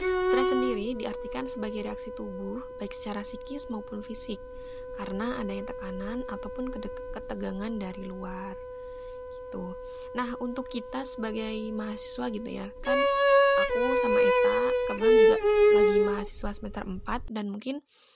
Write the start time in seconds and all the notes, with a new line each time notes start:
0.00 F#4
0.83 B4
12.85 C#5
13.69 B4
14.99 A4
15.40 G#4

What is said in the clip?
stres sendiri diartikan sebagai reaksi tubuh baik secara psikis maupun fisik karena adanya tekanan ataupun ketegangan dari luar gitu. Nah, untuk kita sebagai mahasiswa gitu ya, kan aku sama Eta kebetulan juga lagi mahasiswa semester 4 dan mungkin